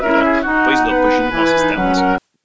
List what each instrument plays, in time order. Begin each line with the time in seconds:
0.00 bassoon C#4, clarinet E4, oboe A#4, flute E5
0.24 oboe G#4
0.42 clarinet D#4, bassoon D#4, oboe F#4
0.49 flute F#5
0.88 bassoon B3, oboe B4
1.30 bassoon E3, clarinet E4, flute G#5
1.55 clarinet D#4
1.75 bassoon F#3, clarinet C#4, flute F#5
1.95 oboe A#4